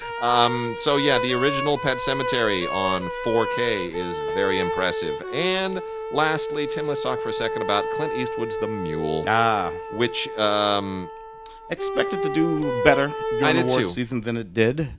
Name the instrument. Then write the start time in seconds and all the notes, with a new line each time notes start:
violin
0.00 A#4
0.87 B4
1.28 C#5
1.75 B4
2.60 C#5
3.00 B4
3.92 A4
5.21 F#4
5.62 A4
11.77 G4
12.61 B4
13.05 A4